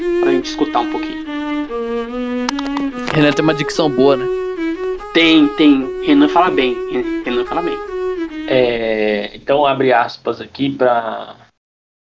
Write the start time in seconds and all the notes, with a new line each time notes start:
0.00 F4
0.42 D#4
1.26 D4
1.69 A#3
2.08 B3
2.49 C#4
2.92 B3
3.10 G#4
3.75 F#4
4.57 E4
4.75 F#4
4.99 G#4
5.81 F#4
7.03 E4
7.25 F#4
7.46 G#4
7.87 F#4
8.18 E4
8.29 D#4